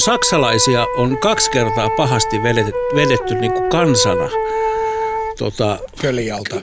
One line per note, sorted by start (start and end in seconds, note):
0.00 1.07 B4
1.09 2.70 A4
2.71 3.20 B4
3.20 3.74 F#4
3.75 4.29 B4
4.30 5.37 A4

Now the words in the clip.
saksalaisia on kaksi kertaa pahasti vedetty, vedetty niin kuin kansana– Tota, Kölialta.